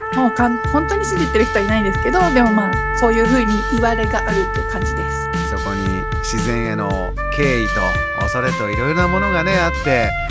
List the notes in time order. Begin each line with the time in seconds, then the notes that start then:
0.00 A4
7.16 D5
8.51 C5
9.83 F5